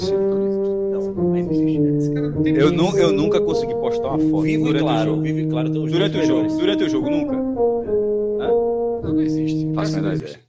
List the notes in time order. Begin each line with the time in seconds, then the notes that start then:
0.00 G3
1.17 F3
1.46 D#3
1.73 D3
2.35 D#3
2.62 F3
2.91 G3
3.20 G#3
3.51 A#3
4.09 D#3
6.13 D#4
7.02 D4
7.27 C4
7.56 A#3
7.86 G#3
8.44 A#3
9.03 D#3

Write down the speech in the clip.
Sim. Não, não existe. Não, aí não existe. É. Esse cara não tem Eu, nu, eu nunca consegui postar uma foto Vivo e durante o claro, jogo. vivo e claro, tem os Durante o jogo, durante o jogo, nunca. Não, não existe. Faço Cássio a não menor existe.